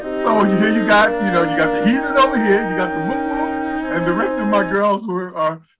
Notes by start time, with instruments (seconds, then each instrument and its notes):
0.00 bassoon C4, cello D#4, horn G4, flute D#5
0.73 horn A4
0.96 bassoon A#3, cello D4, horn A#4, flute F5
1.90 bassoon D#4, cello D#4, flute G5
2.85 bassoon C#4
3.80 bassoon C4, horn C5, flute G#5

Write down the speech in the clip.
so here you got, you know, you got the heathen over here, you got the Muslim, and the rest of my girls were uh,